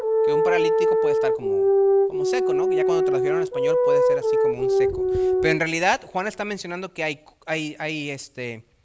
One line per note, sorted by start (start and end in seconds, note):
0.00 1.40 A4
1.41 2.09 G4
2.09 3.49 F#4
3.51 4.20 B4
4.20 4.55 A4
4.57 4.91 G4
4.91 5.61 F#4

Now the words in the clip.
Que un paralítico puede estar como, como seco, ¿no? Ya cuando tradujeron al español puede ser así como un seco. Pero en realidad Juan está mencionando que hay, hay, hay este,